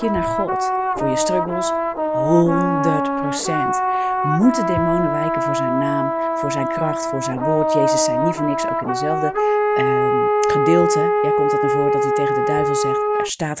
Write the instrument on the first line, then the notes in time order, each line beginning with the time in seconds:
trombone
0.00 E4
0.47 F#4
0.98 D#4
1.48 E4
1.95 D#4
2.44 C#4
3.44 F#4
4.41 E4
7.39 D#4
8.35 E4
8.87 F#4
9.34 G#4